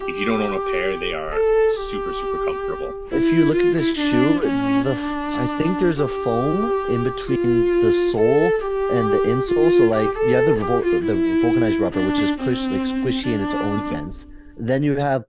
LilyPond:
\new Staff \with { instrumentName = "viola" } { \time 4/4 \tempo 4 = 136 g'2. a'4 | g'2. e'4 | f'8 e'8 d'4 cis'4 d'4~ | d'4. g'2~ g'8~ |
g'8 f'2 a'4 g'8~ | g'4. f'4 g'8 a'4 | g'8 f'8 e'2 d'4 | c'2 d'2 | }